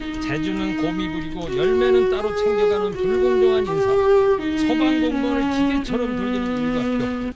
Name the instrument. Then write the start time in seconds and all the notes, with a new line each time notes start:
viola
0.00 D#4
1.47 F#4
2.19 G#4
2.94 F#4
3.66 G4
4.38 D#4
5.10 C#4
5.87 B3